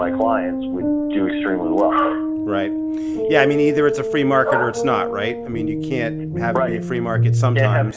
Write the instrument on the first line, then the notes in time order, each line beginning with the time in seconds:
tuba
0.00 C4
0.80 D4
1.56 D#4
3.15 A3
4.72 A#3
5.52 D#3
6.33 F3
7.12 A#2